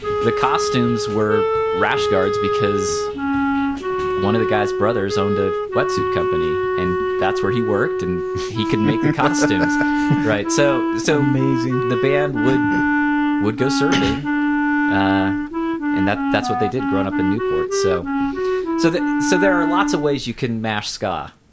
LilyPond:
\new Staff \with { instrumentName = "clarinet" } { \time 4/4 \tempo 4 = 95 gis'2 a'4 gis'4~ | gis'4 cis'4 fis'2 | gis'4 fis'2.~ | fis'4. e'4 d'4.~ |
d'8 e'4 d'8 e'8 fis'4 d'8~ | d'4. cis'4 d'4.~ | d'8 e'8 d'8 cis'8 b8 cis'8 d'8 fis'8 | g'8 cis'8 fis'8 e'8 d'2 | }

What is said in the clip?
the costumes were rash guards because one of the guy's brothers owned a wetsuit company, and that's where he worked, and he could make the costumes, right? So, so Amazing. The band would would go surfing, uh, and that that's what they did growing up in Newport. So, so the, so there are lots of ways you can mash ska